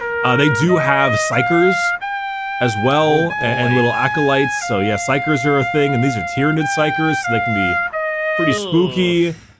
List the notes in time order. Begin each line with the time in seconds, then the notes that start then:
0.00 A#4
0.68 D#5
1.32 F5
2.00 G5
3.29 G#5
4.61 F5
6.59 G5
7.23 F5
7.92 D#5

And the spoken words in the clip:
Uh, they do have psykers as well Oh, and, and little acolytes. So yeah, psykers are a thing, and these are Tyranid psykers, so they can be pretty spooky.